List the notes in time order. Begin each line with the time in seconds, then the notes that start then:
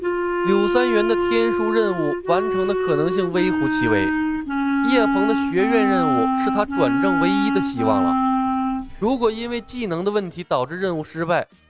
0.00 F4
2.22 F#4
3.32 D#4
4.45 C#4
5.55 C4
6.67 C#4
7.74 C4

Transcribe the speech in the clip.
柳三元的天书任务完成的可能性微乎其微，叶鹏的学院任务是他转正唯一的希望了。如果因为技能的问题导致任务失败，